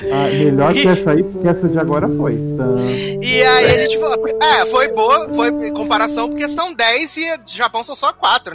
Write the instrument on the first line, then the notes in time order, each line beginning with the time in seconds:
tuba
0.01 G3
1.32 F#3
1.64 E3
1.99 D3
2.63 G3
3.30 A3
5.26 D4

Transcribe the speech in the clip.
Ah, melhor que essa aí, porque essa de agora foi. Tá. E aí a gente. É, foi boa, foi em comparação, porque são 10 e o Japão são só 4,